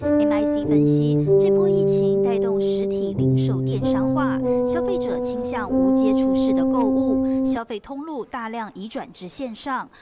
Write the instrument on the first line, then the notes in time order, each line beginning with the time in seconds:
tuba
0.01 D4
0.64 D3
1.25 G3
3.16 C3
3.81 C4
4.41 B3
5.69 C4